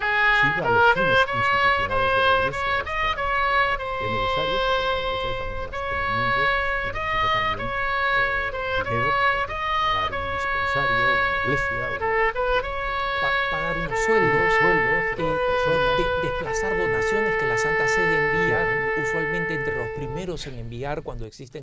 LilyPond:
\new Staff \with { instrumentName = "oboe" } { \time 4/4 \tempo 4 = 95 gis'4 ais'8 c''8 cis''4 c''4 | cis''8 dis''8 cis''4 c''2~ | c''4 cis''2 dis''4 | cis''4. c''8 cis''4 dis''4 |
cis''2. a'8 b'8 | cis''2 a'2 | b'2 a'2~ | a'1 | }